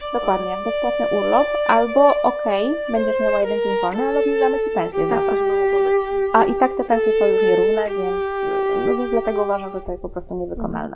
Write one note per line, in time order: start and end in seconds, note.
0.00 2.94 D5
2.94 3.43 C5
3.43 3.92 A#4
3.93 4.91 A4
4.91 6.88 G4
6.88 7.86 A4
7.88 9.85 G4